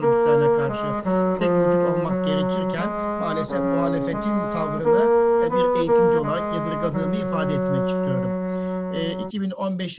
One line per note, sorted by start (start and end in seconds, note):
0.01 0.68 A#3
0.68 1.02 G#3
1.04 1.38 F#3
1.38 2.07 F3
2.07 2.76 F#3
2.77 3.46 G#3
3.47 4.12 C#3
4.12 4.81 G#3
4.83 5.49 A#3
5.49 5.83 B3
5.87 6.21 A#3
6.22 6.91 G#3
6.92 9.31 F#3